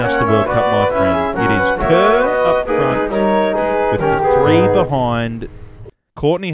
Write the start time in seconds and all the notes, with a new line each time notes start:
0.00 A#3 C#4 C#5 F#5
0.26 E5
0.45 B3 F#4 B4 D5
0.89 C#4 E4 E5
1.11 G#4
1.34 F#3 C#4 A#4 F#5
1.57 B4
1.77 A#3 F#4 C#5 E5
2.20 B3 B4 D#5
2.64 A#3 D#4 G#4 B4
2.89 G#3
3.08 G3 D#4 A#4 C#5
3.54 G#3 G#4 B4
3.98 D#3 C#4 G4 A#4
4.21 B3 G#4
4.43 G#2 D#4